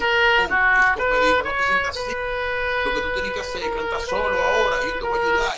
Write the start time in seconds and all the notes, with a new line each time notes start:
0.00 A#4
0.49 F#4
0.98 B4
1.44 C#5
1.95 B4
3.61 A#4
4.07 B4
5.03 A#4